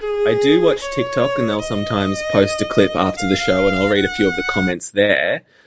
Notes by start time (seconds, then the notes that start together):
0.00 G#4
0.80 C#5
1.58 D#5
3.16 F5
3.95 F#5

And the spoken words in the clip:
I do watch TikTok and they'll sometimes post a clip after the show and I'll read a few of the comments there.